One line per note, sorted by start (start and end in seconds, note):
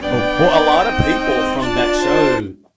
0.00 0.80 B3
0.00 0.82 D4
0.00 0.81 D5
0.00 1.61 G5
0.82 1.60 C4
0.82 1.63 D#4
0.82 1.62 D#5
1.60 2.40 D4
1.60 2.40 F4
1.60 2.00 D5
1.60 2.40 A5
2.00 2.40 C5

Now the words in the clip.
sure. Well, a lot of people from that show,